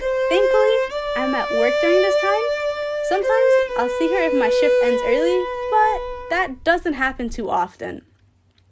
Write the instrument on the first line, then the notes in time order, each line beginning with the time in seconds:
violin
0.00 C5
0.90 D5
3.22 C5
3.68 B4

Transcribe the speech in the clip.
Thankfully, I'm at work during this time. Sometimes I'll see her if my shift ends early, but that doesn't happen too often.